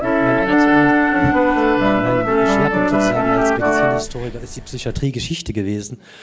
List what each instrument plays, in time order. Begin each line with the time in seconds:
0.00 bassoon C#4, clarinet E4, oboe A4, flute E5
0.45 bassoon D4, clarinet D4, flute F#5
1.11 bassoon C#4
1.32 bassoon B3, oboe B4
1.54 bassoon A3
1.79 bassoon G3, flute E5
2.04 bassoon E3
2.24 bassoon A3, clarinet C#4, oboe A4
2.46 bassoon G3
2.70 bassoon F#3, clarinet D4, flute D5
2.90 bassoon G3, oboe B4, flute E5
3.14 bassoon A3, clarinet C#4, oboe A4
3.36 oboe G4
3.58 bassoon D3, clarinet A3, oboe F#4, flute D5